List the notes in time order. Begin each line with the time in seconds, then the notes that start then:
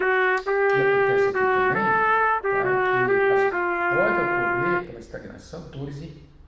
0.00 F#4
0.46 G4
1.34 F#4
1.74 A4
2.43 G4
2.64 F#4
3.08 G4
3.52 F4